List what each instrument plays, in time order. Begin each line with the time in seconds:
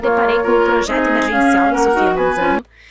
0.00 bassoon A#3, clarinet A#3, oboe F4, flute C#5
0.43 clarinet F4, oboe A#4
0.86 bassoon C4, clarinet D#4, oboe G#4, flute D#5
1.31 bassoon C#4, clarinet C#4, flute F5
1.73 bassoon A#3, oboe A#4, flute F#5
1.92 bassoon D#4, clarinet F#4
2.15 bassoon B3, oboe B4, flute G#5
2.38 bassoon C#4, clarinet F4